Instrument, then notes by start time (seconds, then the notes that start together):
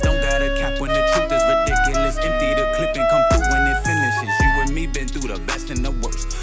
clarinet
0.00 C#5
0.86 D#5
1.28 E5
1.69 F#5
1.92 E5
2.15 D#5
2.97 E5
3.39 F#5
3.82 G#5
4.26 A5